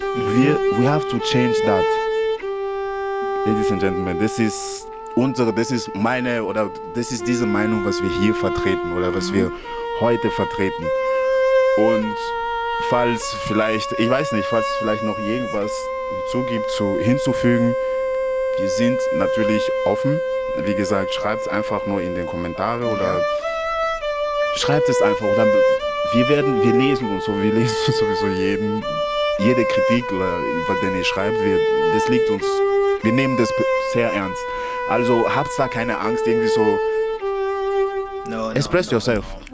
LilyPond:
\new Staff \with { instrumentName = "violin" } { \time 4/4 \tempo 4 = 50 g'4 a'4 g'2 | a'2 f'2 | ais'4 c''4 ais'4 cis''4~ | cis''4 c''2.~ |
c''2. d''8 e''8 | d''8 b'8 c''8 d''8 g'8 a'4. | d''8 c''8 b'4 a'4 g'8 c''8~ | c''8 b'4. a'4 g'4 | }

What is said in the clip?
Wir, we have to change that. Ladies and Gentlemen, das ist unsere, das ist meine oder das ist diese Meinung, was wir hier vertreten oder was wir heute vertreten. Und falls vielleicht, ich weiß nicht, falls vielleicht noch irgendwas zugibt, zu, hinzufügen, wir sind natürlich offen. Wie gesagt, schreibt es einfach nur in den Kommentare oder schreibt es einfach oder wir werden, wir lesen uns so, wir lesen sowieso jeden, jede Kritik oder was den ihr schreibt, wir, das liegt uns, wir nehmen das sehr ernst. Also habt da keine Angst, irgendwie so, No, no, express no, yourself.